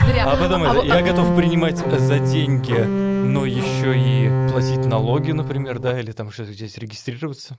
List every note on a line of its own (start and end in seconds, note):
0.00 0.89 C4
0.91 1.81 F3
1.81 2.72 C3
2.73 3.62 G3
3.62 5.89 C3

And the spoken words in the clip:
Зря. А потом а, это, а, я готов принимать за деньги но еще и платить налоги, например, да, или там что-то здесь регистрироваться.